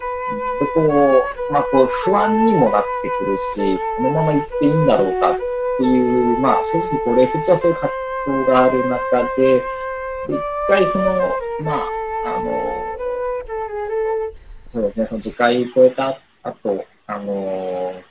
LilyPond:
\new Staff \with { instrumentName = "flute" } { \time 4/4 \tempo 4 = 134 b'2 cis''4 b'4~ | b'8 a'4. b'2 | a'2 b'4 fis'4 | b'4 a'2.~ |
a'4 c''2.~ | c''2. d''4~ | d''4 c''8 ais'8 a'2~ | a'4 b'4 a'8 gis'8 a'4 | }